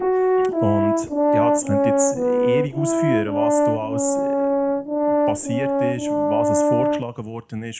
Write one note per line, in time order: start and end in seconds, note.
0.00 0.52 F#4
0.52 1.06 E4
1.10 1.61 D4
1.61 2.14 C#4
2.14 2.68 B3
2.72 3.26 E4
3.26 3.80 D4
3.80 4.85 C#4
4.85 5.39 D4
5.43 5.96 C#4
5.96 7.03 D4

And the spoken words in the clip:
Und ja, das könnte jetzt ewig ausführen, was da alles äh, passiert ist, was es vorgeschlagen worden ist.